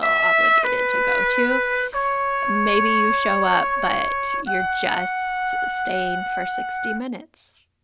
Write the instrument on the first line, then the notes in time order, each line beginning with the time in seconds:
trumpet
0.02 E5
0.63 B4
1.93 C#5
4.45 F#5